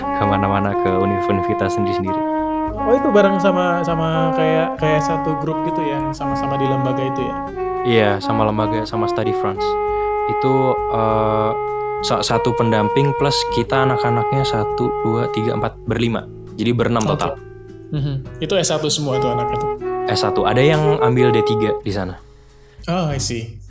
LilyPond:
\new Staff \with { instrumentName = "saxophone" } { \time 4/4 \tempo 4 = 88 cis'4 f'2 dis'4 | cis'2 c'4 cis'4 | dis'4 cis'2 fis'4 | cis'8 dis'8 f'8 fis'8 gis'2~ |
gis'2 ais'2 | gis'2. fis'4~ | fis'1 | gis'4 fis'4. gis'16 a'16 gis'4 | }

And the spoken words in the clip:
ke mana-mana ke universitas sendiri-sendiri. Oh, itu bareng sama sama kayak kayak satu grup gitu yang sama-sama di lembaga itu ya? Iya, sama lembaga sama Study France. Itu eh, sa- satu pendamping plus kita anak-anaknya satu, dua, tiga, empat, berlima. Jadi berenam total. Mhm. Itu S1 semua tuh anaknya tuh. S1. Ada yang ambil D3 di sana. Oh, I see.